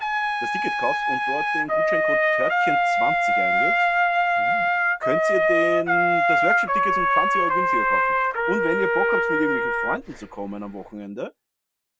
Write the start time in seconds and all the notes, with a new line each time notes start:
0.00 G#5
1.68 D#5
2.49 F5
5.01 D#5
5.86 F5
6.67 C#5
7.50 C5
8.34 A#4